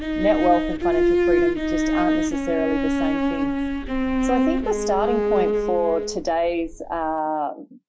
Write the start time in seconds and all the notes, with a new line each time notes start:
0.00 D#4
0.81 F4
1.56 D#4
2.30 C#4
3.87 C4
4.63 G#3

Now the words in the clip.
net wealth and financial freedom just aren't necessarily the same things. So, I think the starting point for today's uh,